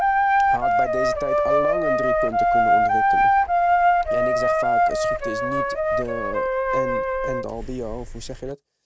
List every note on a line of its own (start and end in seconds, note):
0.00 0.58 G5
0.60 0.85 F5
0.85 1.14 D#5
1.15 1.72 D5
1.72 2.29 D#5
2.31 2.88 F5
2.88 3.45 G5
3.47 4.04 F5
4.05 4.62 D#5
4.62 4.89 F5
4.89 5.18 D#5
5.20 5.75 C#5
5.75 6.04 D#5
6.06 6.33 C#5
6.33 7.48 C5